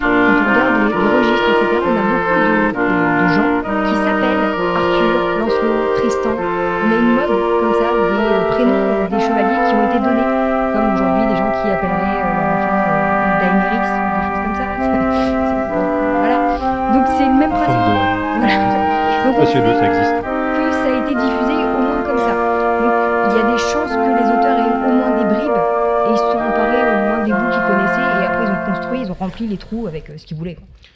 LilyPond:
<<
  \new Staff \with { instrumentName = "flute" } { \time 4/4 \tempo 4 = 66 d''2 c''4 ais'4 | dis''4 d''4 c''2 | d''4 e''4 f''4 e''4~ | e''4 d''2.~ |
d''16 e''4. f''8 g''4 f''8 g''16 | gis''16 g''4 f''4 dis''4.~ dis''16~ | dis''16 d''2 f''4 dis''8. | d''4 dis''4 c''2 | }
  \new Staff \with { instrumentName = "oboe" } { \time 4/4 f'4 ais'4 a'4 f'4 | ais'2. a'4 | ais'2 a'4 g'4~ | g'1~ |
g'2.~ g'16 c''8.~ | c''16 ais'4. gis'8 g'4 f'8.~ | f'1~ | f'4 g'4 f'2 | }
  \new Staff \with { instrumentName = "clarinet" } { \time 4/4 d'8 dis'8 f'4. dis'8 d'4 | dis'4 f'4 g'4 f'4~ | f'4 g'4 c'2~ | c'4 b2.~ |
b16 c'4 d'4 c'8 dis'4~ dis'16~ | dis'4~ dis'16 d'4 dis'4 c'8.~ | c'16 ais2 c'4.~ c'16 | ais2 a2 | }
  \new Staff \with { instrumentName = "bassoon" } { \time 4/4 ais,8 c8 d8 dis8 f4 ais,4 | g4 f4 dis4 f4 | ais4 a8 g8 a8 b8 c'4 | c4 g2.~ |
g16 c'4 b4 c'4 gis8.~ | gis16 g8 gis8 ais4 c'4 a8.~ | a16 ais2 a4.~ a16 | ais4 dis4 f2 | }
>>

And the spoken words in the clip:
quand on regarde les, les registres, etc., on a beaucoup de, euh, de gens qui s'appellent Arthur, Lancelot, Tristan. On a une mode comme ça des euh, prénoms des chevaliers qui ont été donnés, comme aujourd'hui des gens qui appelleraient leur enfant euh, Daenerys ou des choses comme ça. Bon, voilà. Donc c'est le même principe. Fangohan. Voilà. Ça existe. Je Donc, on sait- ça existe. Que ça a été diffusé au moins comme ça. Donc il y a des chances que les auteurs aient eu au moins des bribes et ils se sont emparés au moins des bouts qu'ils connaissaient et après ils ont construit, ils ont rempli les trous avec euh, ce qu'ils voulaient.